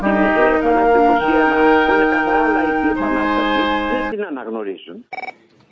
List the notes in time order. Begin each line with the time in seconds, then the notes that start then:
0.00 G3 D#4 G4 D#5
0.34 D#3
0.60 A#3 A#4 F5
0.91 D4
1.19 D#3 D#4 G5
2.95 G#3 C5 G#5